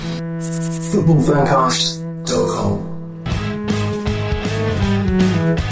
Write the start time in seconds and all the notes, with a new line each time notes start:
0.01 E3
3.36 G#3
4.48 A3
4.78 G3
5.04 F#3
5.32 E3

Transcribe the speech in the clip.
Footballfancast.com.